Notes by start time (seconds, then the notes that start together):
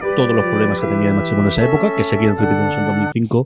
0.00 G3 G4 B4 D5
0.41 F3
0.81 E3 E5
1.55 A3 C#4 A4
2.36 D3 D4 F#5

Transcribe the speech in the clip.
todos los problemas que tenía de machismo en esa época, que seguían repitiéndose en 2005